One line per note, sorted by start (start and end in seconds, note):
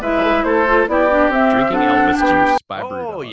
0.00 0.43 G#3
0.00 0.67 E4
0.00 0.44 B4
0.00 0.43 E5
0.43 0.86 A3
0.43 0.88 A4
0.43 0.86 C5
0.67 0.87 F4
0.87 1.28 B3
0.87 1.08 E4
0.87 1.71 G4
0.87 1.31 D5
1.09 1.31 D4
1.28 2.14 C4
1.28 1.71 C4
1.28 1.74 E5
1.71 2.56 D4
1.71 2.14 A4
1.71 2.17 F#5
2.16 2.58 B3
2.16 2.58 G4
2.16 2.58 G5